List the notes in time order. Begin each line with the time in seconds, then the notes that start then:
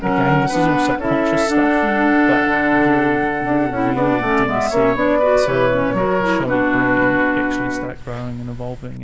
0.00 F#3 C#4 A#4 F#5
0.48 B3 D4 B4
0.97 C#4 E4 A4 E5
1.47 D4 F#5
2.47 D3
3.44 D4
3.70 C#4 E4
3.93 B3 D4 D5
4.21 A3 C#4
4.46 G#3 B3 E5
4.69 A#3 C#4 C#5
4.95 B3 D4 D5
5.19 F#4 B4
5.45 E3 G4 C#5
5.70 C#4
5.93 F#3 F#4 A#4
6.21 E4
6.42 B2 D4 B4
6.48 F#4